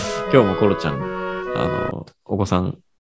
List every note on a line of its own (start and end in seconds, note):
0.00 0.25 G#3
0.00 0.98 G#4
0.00 0.96 B4
0.00 0.25 E5
0.25 0.48 F#3
0.25 0.49 D#5
0.48 0.96 E3
0.48 1.45 C#5
0.98 1.44 F#3
0.98 1.91 F#4
0.98 1.45 A#4
1.44 1.91 B3
1.44 1.91 B4
1.44 1.91 D#5